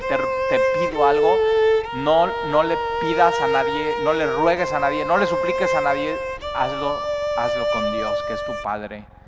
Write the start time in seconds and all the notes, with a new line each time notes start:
0.00 C5
0.94 A4
1.83 A#4
4.57 C5
6.40 D5